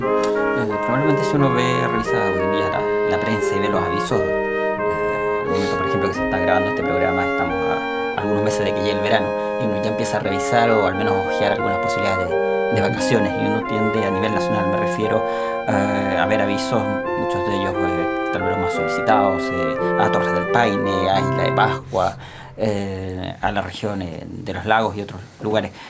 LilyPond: <<
  \new Staff \with { instrumentName = "trumpet" } { \time 4/4 \tempo 4 = 88 gis'8 ais'8 c''4 cis''4 dis''8 cis''8 | c''4. cis''8 dis''4 c''4 | cis''4 dis''4 f''4 g''4 | gis''2. f''4 |
g''4 f''4 g''4 gis''8 g''8 | f''8 g''16 gis''4~ gis''16 g''2~ | g''4 a''4 g''4 f''4 | e''4 d''2 c''4 | }
  \new Staff \with { instrumentName = "horn" } { \time 4/4 dis'4 gis'2 ais'4 | gis'2 ais'4 gis'4~ | gis'8 g'8 gis'2 ais'4 | c''2. gis'4 |
ais'8 c''8 cis''2 c''8 ais'8 | gis'8 ais'8 c''4 cis''4 c''4~ | c''2.~ c''8 d''8~ | d''8 c''4. b'4 g'4 | }
  \new Staff \with { instrumentName = "trombone" } { \time 4/4 c'8 cis'8 dis'4 f'4 dis'4~ | dis'4 f'4 dis'2 | cis'4 dis'4 cis'2 | dis'2. cis'4~ |
cis'8 dis'8 f'4 ais4 dis'4 | f'2. e'4~ | e'4 f'4 g'4 a'8 g'8~ | g'4 a'4 g'8 f'8 e'4 | }
  \new Staff \with { instrumentName = "tuba" } { \time 4/4 gis4. g8 f4 g4 | gis4 g8 f8 g4 gis4 | ais4 c'4 cis'4 ais4 | gis2. cis'4 |
ais2 g4 c'4 | cis'4 f4 ais4 c'4~ | c'4 f'4 e'4 a8 b8 | c'4 f4 g4 c4 | }
>>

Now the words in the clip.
Eh, probablemente si uno ve, revisa hoy día la, prensa y ve los avisos, eh, al momento, por ejemplo, que se está grabando este programa, estamos a, algunos meses de que llegue el verano y uno ya empieza a revisar o al menos ojear algunas posibilidades de, vacaciones y uno tiende a nivel nacional, me refiero eh, a ver avisos, muchos de ellos eh, tal vez los más solicitados, eh, a Torres del Paine, a Isla de Pascua, a la región de los lagos y otros lugares,